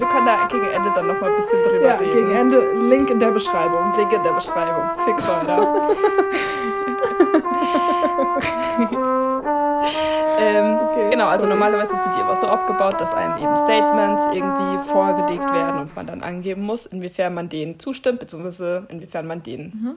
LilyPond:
\new Staff \with { instrumentName = "trombone" } { \time 4/4 \tempo 4 = 121 f'4 g'8 f'8 g'8 gis'8 ais'4 | g'2. f'4~ | f'4 e'4 f'8 e'8 d'4 | g'2. f'4~ |
f'4 e'4 c'4 d'4 | dis'2. gis'4 | fis'2 e'4 d'4~ | d'4 cis'4 d'4 cis'4 | }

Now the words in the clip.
Wir können da gegen Ende dann nochmal ein bisschen drüber ja, reden. gegen Ende, Link in der Beschreibung. Link in der Beschreibung. Fix, Alter. Ähm, okay, genau, also sorry. normalerweise sind die aber so aufgebaut, dass einem eben Statements irgendwie vorgelegt werden und man dann angeben muss, inwiefern man denen zustimmt, beziehungsweise inwiefern man denen mhm.